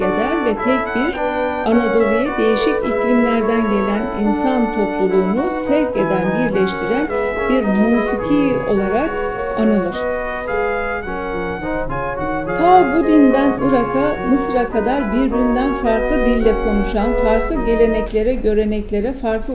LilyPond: <<
  \new Staff \with { instrumentName = "trumpet" } { \time 4/4 \tempo 4 = 106 d''4 e''8 fis''8 g''4 fis''8 e''8 | d''4 e''4 cis''4 fis''4~ | fis''2~ fis''8 gis''4 fis''8~ | fis''8 e''4 dis''4 cis''4.~ |
cis''4. dis''4 f''4 fis''8~ | fis''4 gis''8 fis''8 f''4 dis''4 | cis''2 b'4 cis''4 | dis''4 fis''4 e''4 dis''4 | }
  \new Staff \with { instrumentName = "horn" } { \time 4/4 a'2 b'4 cis''4 | b'2 a'2~ | a'4. b'2~ b'16 ais'16~ | ais'8 gis'4 fis'8 b'4. ais'8 |
b'8 cis''4 b'2 ais'8~ | ais'8 c''8 cis''2 c''4 | gis'4 ais'4 gis'4 fis'4~ | fis'2 b'4 ais'4 | }
  \new Staff \with { instrumentName = "trombone" } { \time 4/4 fis'4 e'4 d'4 cis'4 | fis'4 e'2~ e'8 d'8~ | d'4 e'8 fis'8 dis'8 e'8 dis'8 cis'8~ | cis'8 b8 cis'8 dis'8 e'16 fis'16 gis'4 fis'8~ |
fis'2~ fis'8 gis'4 cis'8~ | cis'8 dis'8 f'8 fis'8 gis'4. fis'8 | f'4 fis'4 dis'8 e'8 dis'8 cis'8 | b4 cis'4 b4 dis'4 | }
  \new Staff \with { instrumentName = "tuba" } { \time 4/4 d'4 cis'4 b4 ais4 | b8 a8 gis4 a8 b8 cis'8 d'8~ | d'4. dis'8 b8 e4 fis8~ | fis8 gis8 ais8 b8 gis8 e8 cis8 fis8 |
gis8 ais8 fis8 b4 gis4 fis8 | f8 dis8 cis8 dis8 f8 fis8 gis4 | cis4 fis4 gis4 ais4 | b4 ais4 gis4 fis4 | }
>>